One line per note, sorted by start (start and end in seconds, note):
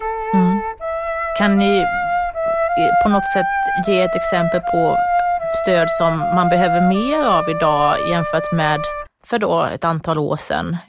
0.00 0.75 A4
0.79 1.55 E5
1.55 2.32 F5
2.33 2.69 E5
2.69 3.07 F5
3.09 3.83 G5
3.83 4.60 E5
4.62 5.39 F5
5.39 6.16 E5
6.18 6.93 F5
6.93 9.04 D5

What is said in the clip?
Mm. Kan ni Eh, på något sätt ge ett exempel på stöd som man behöver mer av idag jämfört med för då ett antal år sedan?